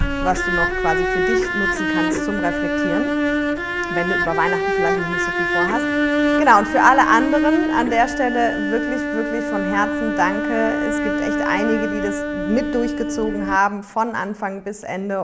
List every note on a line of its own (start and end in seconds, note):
0.00 0.35 C#4
0.36 0.70 F4
0.70 1.42 F#4
1.44 1.76 F4
1.76 2.12 D#4
2.17 3.56 D4
3.56 4.28 F4
4.28 4.98 G4
4.98 5.69 F4
5.71 6.43 D4
6.43 7.86 D#4
7.88 13.56 D4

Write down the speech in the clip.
was du noch quasi für dich nutzen kannst zum Reflektieren, wenn du über Weihnachten vielleicht noch nicht so viel vorhast. Genau, und für alle anderen an der Stelle wirklich, wirklich von Herzen danke. Es gibt echt einige, die das mit durchgezogen haben, von Anfang bis Ende.